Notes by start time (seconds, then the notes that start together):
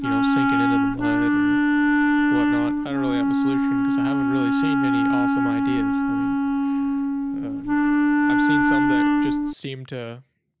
0.00 C#4
0.97 D4
2.86 C#4
7.65 D4